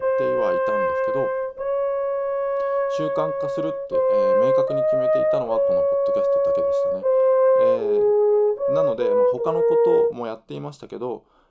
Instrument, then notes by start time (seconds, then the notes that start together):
horn
0.00 C5
1.57 C#5
3.91 C5
4.67 D#5
5.46 C#5
7.02 C5
7.77 G#4
8.57 C#5
8.97 B4
9.36 A#4